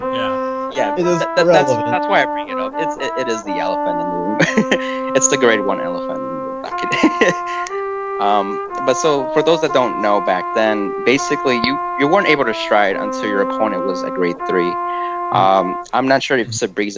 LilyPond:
\new Staff \with { instrumentName = "trombone" } { \time 4/4 \tempo 4 = 121 c'4. d'8 e'4 d'4~ | d'4 c'8 d'8 e'4 d'4~ | d'4 c'2.~ | c'4. f'2 g'8~ |
g'4. f'4 dis'4 f'8~ | f'4. g'4 f'4.~ | f'4 e'4 c'2~ | c'4 f'2. | }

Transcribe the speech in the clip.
Yeah. Yeah, It is th- th- that's, relevant. that's why I bring it up. It's it, it is the elephant in the room. it's the grade one elephant in the room. I'm kidding. Um, but so for those that don't know, back then, basically you you weren't able to stride until your opponent was a grade three. Um, I'm not sure if Sabreeze.